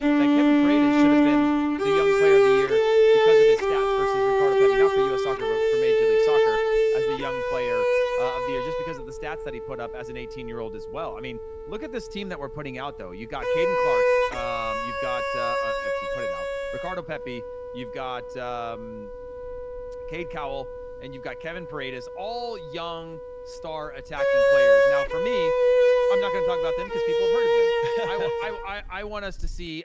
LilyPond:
\new Staff \with { instrumentName = "violin" } { \time 4/4 \tempo 4 = 67 d'2 g'4 a'4 | g'2 a'2 | b'2 a'2~ | a'2. b'4 |
cis''2. b'4~ | b'1~ | b'2. cis''4 | b'2 ais'2 | }